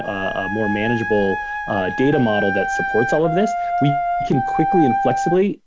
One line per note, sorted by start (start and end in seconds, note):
0.00 2.12 G#5
2.12 3.19 G5
3.22 4.30 F5
4.30 5.37 G5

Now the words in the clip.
a, a more manageable uh, data model that supports all of this, we can quickly and flexibly